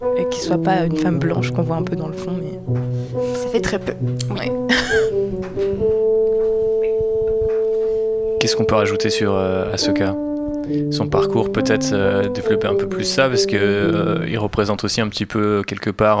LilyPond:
\new Staff \with { instrumentName = "tuba" } { \time 4/4 \tempo 4 = 135 b4 e4 dis8 cis8 b,4 | fis2 b,4 b4 | fis4 b,4 b4 a8 g8 | fis8 g8 a2.~ |
a1~ | a2 d'2 | d4 g4 c'4 b4 | a8 g8 fis4 g4 e4 | }